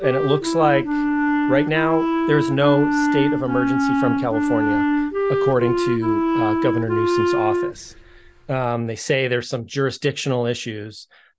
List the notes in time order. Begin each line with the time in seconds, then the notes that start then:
0.00 G4
0.41 E4
0.83 D4
1.72 E4
2.57 D4
3.43 C#4
4.28 D4
5.11 G4
5.56 F4
5.99 E4
6.86 F4